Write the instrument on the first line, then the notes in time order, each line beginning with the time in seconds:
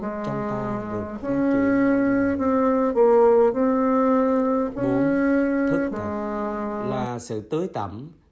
bassoon
0.00 G#3
1.21 C#4
2.37 C4
2.94 A#3
3.52 C4
4.75 C#4
5.90 G#3